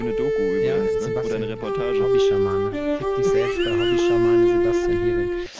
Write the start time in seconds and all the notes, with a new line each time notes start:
0.00 A4
1.63 G4
2.72 D4
3.00 G4
3.55 F4